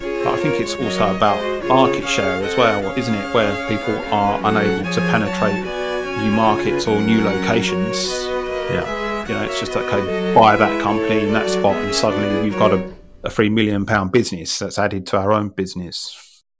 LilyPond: <<
  \new Staff \with { instrumentName = "violin" } { \time 4/4 \tempo 4 = 149 cis''2 dis''2 | cis''4 f''4 fis''4 f''4~ | f''2. fis''4 | gis''4 a''4 gis''2~ |
gis''4 fis''2 cis''4 | dis''2 e''4 fis''8 e''8 | dis''2 e''4 cis''4 | d''4 e''4 d''4 cis''4 | }
  \new Staff \with { instrumentName = "violin" } { \time 4/4 gis'4 ais'8 cis''4. c''4 | gis'4 cis''4 dis''4 cis''4~ | cis''2~ cis''8 b'8 a'4 | cis''2 d''4 cis''4~ |
cis''8 b'8 ais'2. | b'2. cis''4 | b'4 a'4 b'4 a'4~ | a'4 gis'4 fis'8 gis'8 ais'4 | }
  \new Staff \with { instrumentName = "viola" } { \time 4/4 f'2 ais'4 gis'8 fis'8 | f'4 gis'4 a'4 gis'4~ | gis'2 cis'2 | gis'4 fis'2. |
f'4 cis'2 fis'4~ | fis'2 gis'4 fis'4~ | fis'2 e'2 | fis'4 b8 cis'8 d'8 e'8 fis'4 | }
  \new Staff \with { instrumentName = "cello" } { \time 4/4 cis'8 c'8 ais8 gis8 fis4 gis4 | cis4 cis'4 c'4 cis'4~ | cis'4. b8 a8 gis8 fis4 | f4 fis4 b4 cis'4 |
cis4 fis2. | b4 ais4 gis4 ais4 | b4 fis4 gis4 a4 | gis8 fis8 gis8 ais8 b4 fis4 | }
>>